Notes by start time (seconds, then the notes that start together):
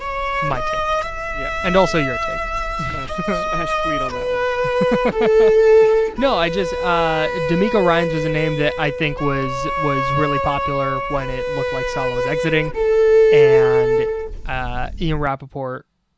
0.00 C#5
0.55 D#5
1.03 E5
3.08 D#5
4.09 B4
5.11 A4
6.16 B4
9.17 C#5
11.19 B4
12.74 A4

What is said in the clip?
my take, Yeah. and also your take. Smash, smash tweet on that one. No, I just uh DeMeco Ryans was a name that I think was was really popular when it looked like Saleh was exiting, and uh, Ian Rapoport